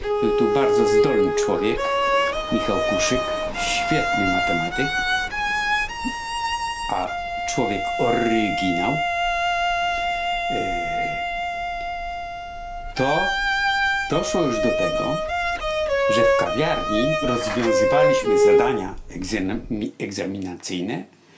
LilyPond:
\new Staff \with { instrumentName = "violin" } { \time 4/4 \tempo 4 = 102 gis'2. cis''4 | dis''2 f''2 | fis''4 gis''4 ais''2 | f''1~ |
f''1~ | f''2 g''2 | dis''2 f''8 dis''8 cis''4 | dis''2 c''4 gis'4 | }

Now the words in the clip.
Był tu bardzo zdolny człowiek, Michał Kuszyk, świetny matematyk, a człowiek oryginał. E, To doszło już do tego, że w kawiarni rozwiązywaliśmy zadania egzami- egzaminacyjne